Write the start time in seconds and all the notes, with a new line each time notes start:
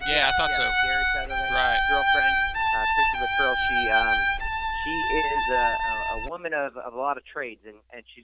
0.00 F#5
1.29 G5
2.54 A5
3.13 G5
4.39 A5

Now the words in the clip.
Yeah, I thought yeah, so. Gary Sutherland, Right. girlfriend, uh, Christy LaCurl. She um, she is a, a, a woman of, of a lot of trades, and, and she's